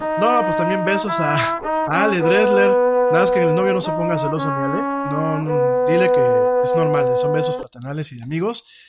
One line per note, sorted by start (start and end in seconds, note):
0.00 1.07 D#4
1.07 1.61 E4
1.63 1.90 D#4
1.91 2.18 C#4
2.20 3.83 B3
3.83 4.36 D#4
4.36 5.45 C#4
5.45 7.63 B3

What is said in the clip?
No, pues también besos a, a Ale Dressler. Nada más que el novio no se ponga celoso mi Ale. No, no, dile que es normal, son besos fraternales y de amigos.